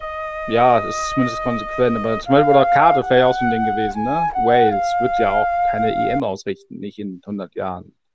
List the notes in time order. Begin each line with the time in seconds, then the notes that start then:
0.00 D#5
2.25 F5
2.99 F#5
3.94 G#5
4.32 F#5
4.70 F5